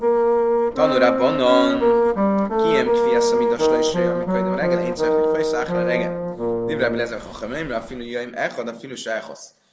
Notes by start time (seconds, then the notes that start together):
0.00 A#3
0.75 C4
1.43 C#4
1.79 A#3
2.15 G3
2.48 A3
2.84 A#3
3.58 D#3
3.93 F3
4.25 F#3
4.60 F3
4.96 D#3
5.67 F3
6.36 A#2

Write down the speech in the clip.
Tanulában kiem kfi eszamidas lejsre, amikor reggel én hogy fejszákra reggel. Divre mi lezek a chamemre, a jöjjön, echad, a filu sájhoz.